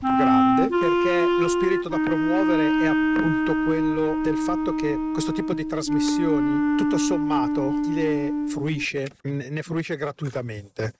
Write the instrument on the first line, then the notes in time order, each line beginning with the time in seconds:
clarinet
0.02 C4
0.68 F4
1.88 D#4
5.83 D4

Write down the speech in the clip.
più grande perché lo spirito da promuovere è appunto quello del fatto che questo tipo di trasmissioni tutto sommato chi le fruisce ne fruisce gratuitamente.